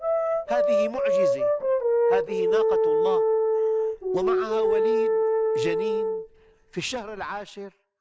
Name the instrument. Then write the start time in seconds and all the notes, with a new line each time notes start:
horn
0.00 E5
0.47 D5
0.94 C#5
1.37 D5
1.61 C5
1.80 A#4
2.27 A4
4.01 F#4
4.46 A4